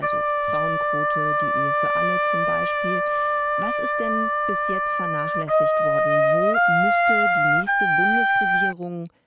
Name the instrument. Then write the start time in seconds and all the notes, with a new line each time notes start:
trumpet
0.01 D5
5.47 D#5
6.54 F5
7.66 G5